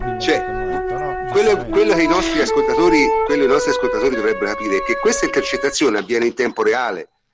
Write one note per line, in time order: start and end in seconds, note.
0.00 1.63 F#4
1.66 2.47 E4
2.47 3.27 A4
3.27 4.09 B4
4.11 5.75 C#5